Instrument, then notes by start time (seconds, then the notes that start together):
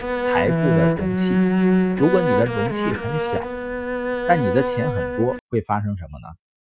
cello
0.00 B3
0.47 E3
0.99 F#3
1.98 B3
2.46 A#3
2.70 G#3
2.95 A#3
3.42 B3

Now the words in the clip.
财富的容器。如果你的容器很小，但你的钱很多，会发生什么呢？